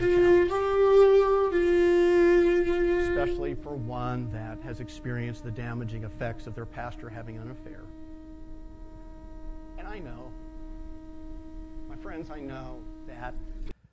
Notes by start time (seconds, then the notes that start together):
0.00 F4
0.49 G4
1.51 F4
3.52 D#4